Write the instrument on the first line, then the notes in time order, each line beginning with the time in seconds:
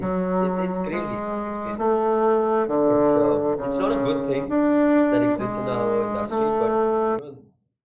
bassoon
0.01 F#3
0.91 G#3
1.77 A3
2.67 D3
3.57 C#3
4.48 D4
5.38 G#3
6.29 A3